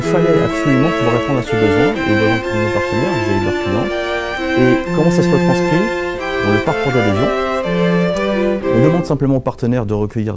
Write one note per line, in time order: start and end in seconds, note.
0.00 0.51 E3
0.00 1.46 E4
0.00 0.49 G#4
0.00 1.45 E5
0.49 1.44 A3
0.49 1.46 C#5
1.44 1.92 D4
1.44 1.94 D4
1.44 1.93 A4
1.44 1.95 F5
1.93 2.42 C4
1.93 2.40 E4
1.93 3.39 C5
1.93 2.43 G5
2.40 4.33 F4
2.40 2.93 F4
2.40 3.88 A5
2.93 3.42 E4
3.42 3.63 D4
3.42 4.39 D5
3.63 3.86 C4
3.86 4.35 A#3
3.86 4.85 G5
4.35 4.83 C4
4.35 4.84 E4
4.35 6.94 C5
4.84 5.69 F3
4.84 6.17 F4
4.84 6.18 A5
5.69 6.17 F4
6.17 6.66 E4
6.17 6.65 G4
6.17 6.66 G5
6.65 6.90 A3
6.65 6.89 A4
6.65 7.14 F5
6.90 7.15 B3
6.90 7.62 G4
6.90 7.36 D5
7.14 7.65 C4
7.14 7.62 E5
7.36 8.09 C5
7.62 8.13 F3
7.62 8.12 A4
7.62 8.59 D5
8.13 8.60 G3
8.13 8.34 G4
8.13 8.61 B4
8.34 8.58 F4
8.60 9.08 C3
8.60 9.10 E4
8.60 9.09 G4
8.60 9.10 C5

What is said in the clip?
fallait absolument pouvoir répondre à ce besoin et aux besoins de nos partenaires vis-à-vis de leurs clients. Et comment ça se retranscrit? Dans le parcours d'adhésion, on demande simplement aux partenaires de recueillir